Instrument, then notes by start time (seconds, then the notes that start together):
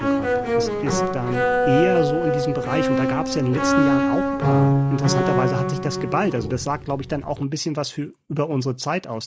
double bass
0.00 C#4
0.22 B3
0.44 A#3
0.65 G#3
0.89 F#3
1.33 B3
2.66 C4
3.56 C#4
4.42 C#3
5.04 F#3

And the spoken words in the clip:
Look Up. Es ist dann eher so in diesem Bereich und da gab es ja in den letzten Jahren auch ein paar. Interessanterweise hat sich das geballt. Also das sagt, glaube ich, dann auch ein bisschen was für über unsere Zeit aus,